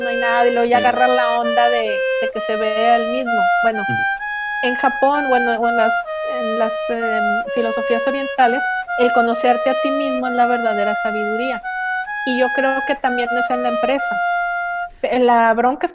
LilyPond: \new Staff \with { instrumentName = "clarinet" } { \time 4/4 \tempo 4 = 129 c''4. d''8 dis''4 d''4 | c''4 dis''2 f''4 | g''4 gis''2 g''4 | f''4 dis''2 f''4 |
cis''2 fis''4 f''4 | dis''2 f''2~ | f''4 fis''4 gis''2 | fis''8 f''8 dis''4 f''2 | }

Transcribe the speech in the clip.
no hay nada y luego ya agarra la onda de, que se vea el mismo. Bueno, en Japón, bueno, o en las, en las em, filosofías orientales, el conocerte a ti mismo es la verdadera sabiduría. Y yo creo que también es en la empresa. La bronca es